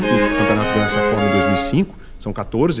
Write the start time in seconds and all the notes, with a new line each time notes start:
0.00 G#3 D#4 C5 G#5
0.29 A#3 C#5
0.56 C4 G#4 D#5 F#5
0.90 G#3 C5
1.16 C#4 C#5 F5